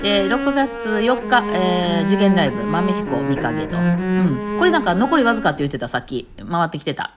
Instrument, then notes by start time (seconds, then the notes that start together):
cello
0.00 C#4
0.60 A#3
1.21 G#3
1.85 G3
2.48 G#3
3.06 C#3
3.39 D#3
3.70 F3
3.98 F#3
4.27 G#3
4.92 C#4